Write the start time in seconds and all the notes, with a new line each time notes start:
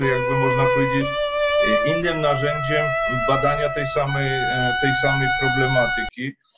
0.01 B4
1.00 D5
2.04 E5
4.06 F#5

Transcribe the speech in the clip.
jakby można powiedzieć innym narzędziem badania tej samej, tej samej problematyki,